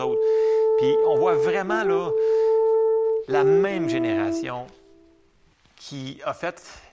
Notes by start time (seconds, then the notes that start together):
0.00 A4
1.67 F4
1.82 G4
2.03 A4
3.28 G4
3.69 E4